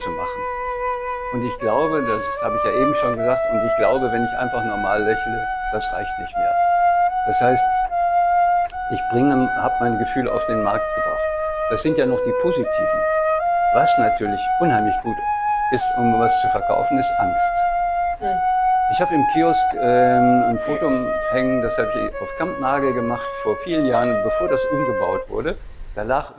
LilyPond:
\new Staff \with { instrumentName = "flute" } { \time 4/4 \tempo 4 = 76 b'2 cis''4 d''4 | e''4 fis''2. | f''4 fis''4 f''4 fis''4~ | fis''4 dis''2 b'4 |
dis''4 f''4 fis''4 gis''4 | fis''4 f''2 fis''4 | gis''8 fis''8 f''4 dis''2 | cis''2 dis''4 c''4 | }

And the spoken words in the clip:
zu machen. Und ich glaube, das habe ich ja eben schon gesagt, und ich glaube, wenn ich einfach normal lächle, das reicht nicht mehr. Das heißt, ich bringe, habe meine Gefühle auf den Markt gebracht. Das sind ja noch die positiven. Was natürlich unheimlich gut ist, um was zu verkaufen, ist Angst. Hm. Ich habe im Kiosk ähm, ein Foto hängen, das habe ich auf Kampnagel gemacht vor vielen Jahren, bevor das umgebaut wurde. Da lag